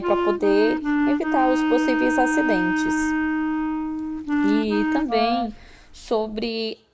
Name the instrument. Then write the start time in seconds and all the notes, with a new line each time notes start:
clarinet
0.00 F4
0.39 D#4
0.81 D4
1.20 D#4
4.24 D4
4.67 D#4
5.06 A#3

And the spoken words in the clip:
para poder evitar os possíveis acidentes. E também sobre